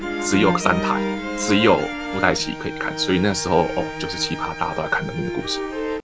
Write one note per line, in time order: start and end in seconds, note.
0.00 0.30 G#3
0.00 0.61 D4
0.00 0.58 F4
0.00 0.59 F5
0.31 0.61 F3
0.58 1.18 G3
0.58 1.80 D#4
0.58 1.18 A#4
0.58 0.88 D#5
0.88 2.38 F5
1.18 1.78 G#3
1.18 1.81 C5
1.80 2.38 A#3
1.80 2.39 D4
1.80 5.70 A#4
2.38 5.38 D#3
2.38 5.08 D#4
2.38 6.00 G5
5.13 5.42 F4
5.40 6.00 D#4
5.40 5.72 G4
5.70 6.00 A4
5.70 6.00 C5